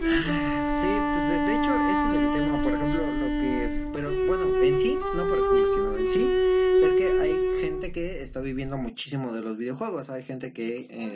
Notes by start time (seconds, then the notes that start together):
0.00 E4
0.26 D4
4.06 F#4
5.01 G4
5.94 F#4